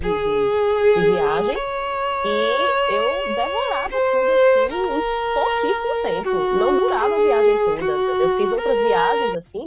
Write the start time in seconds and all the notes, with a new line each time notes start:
0.02 G#4
1.54 C#5
3.91 C5
4.70 A#4
6.24 F#4
6.99 G#4
7.80 F#4
8.57 A#4